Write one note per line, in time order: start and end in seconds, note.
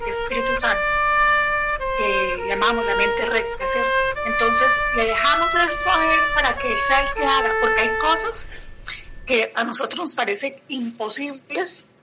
0.00 0.30 A#4
0.30 0.60 C5
0.61 1.79 D5
1.79 2.37 C5
2.37 3.56 A#4
3.59 4.15 C5
4.15 5.04 D5
5.07 5.66 E5
5.67 6.55 D5
6.55 7.15 C#5
7.15 8.34 A4